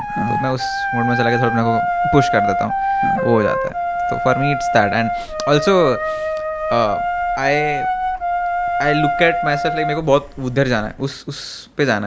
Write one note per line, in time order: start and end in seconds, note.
0.00 0.53 G#5
0.58 1.61 G5
1.61 2.66 F5
2.68 3.17 G5
3.17 3.69 C5
3.72 5.28 F5
5.28 6.85 D#5
6.85 7.38 F5
7.39 8.18 F#5
8.19 10.03 F5